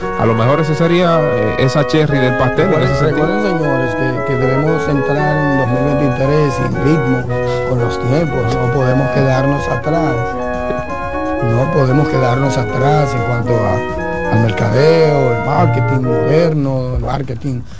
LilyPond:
<<
  \new Staff \with { instrumentName = "trumpet" } { \time 4/4 \tempo 4 = 116 cis''2 dis''2 | gis''4 e''4 fis''4 gis''4 | e''4 fis''8 gis''8 a''4 gis''4~ | gis''4 fis''4 dis''8 e''8 fis''4~ |
fis''4 gis''2 fis''4 | gis''2. fis''4~ | fis''4 f''4 dis''4 gis''4 | fis''8 f''2~ f''8 dis''4 | }
  \new Staff \with { instrumentName = "horn" } { \time 4/4 ais'2 b'2 | dis''4 cis''4 b'2 | gis'4 a'8 b'8 cis''4 d''4 | cis''8 b'8 ais'4 fis'2 |
ais'4 dis''4 cis''8 b'8 ais'4 | dis''4 cis''4. c''8 ais'4 | gis'4. ais'8 fis'4 b'4 | ais'8 b'8 ais'4. gis'8 g'4 | }
  \new Staff \with { instrumentName = "trombone" } { \time 4/4 fis'1 | gis'2 fis'4 e'4~ | e'8 b16 dis'16 cis'4 fis'2 | f'4 cis'4 b4 cis'4 |
fis'2 f'4 fis'4~ | fis'4 f'8 fis'8 gis'8 f'8 fis'8 f'8 | dis'8 c'8 cis'4 dis'4. d'8 | dis'2 d'4 ais4 | }
  \new Staff \with { instrumentName = "tuba" } { \time 4/4 fis2 b2 | c'4 cis'4 dis'4 e'8 dis'8 | cis'8 b8 a8 gis8 fis4 b4 | cis'4 fis4 b,4 ais4 |
fis4 b4 cis'4 dis'8 cis'8 | b4 cis'8 dis'8 f'8 cis'8 dis'8 cis'8 | c'8 gis8 cis'8 ais8 b4 f4 | fis8 gis8 ais4 ais,4 dis4 | }
>>